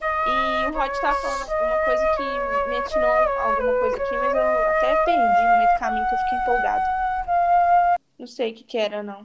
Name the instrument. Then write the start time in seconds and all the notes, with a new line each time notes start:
flute
0.00 D#5
0.73 C#5
1.47 D#5
2.16 C#5
2.90 D#5
3.26 C#5
3.59 B4
3.97 C#5
4.33 D#5
5.06 F5
5.80 F#5
7.26 F5